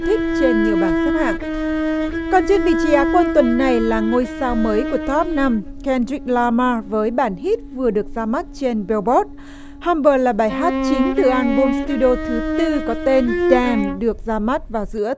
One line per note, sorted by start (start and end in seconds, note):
0.00 1.40 E4
1.40 2.10 D#4
2.11 4.21 E4
4.22 5.60 D#4
5.60 10.48 C#4
10.48 11.15 C4
11.15 11.85 C#4
11.87 13.27 D#4
13.27 13.62 F4
13.62 13.97 C#4